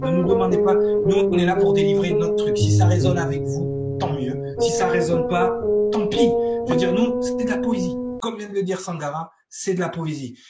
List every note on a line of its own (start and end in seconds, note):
0.01 0.28 C4
0.28 0.50 A#3
0.50 1.02 G#3
1.04 1.30 G3
1.30 1.54 F3
1.54 2.07 G3
2.09 2.58 G#3
2.58 2.97 G#2
3.00 4.57 C#3
4.57 5.09 A#3
5.11 5.37 B3
5.37 5.61 A#3
5.61 6.13 G#3
6.14 6.66 A#3
6.66 8.20 B3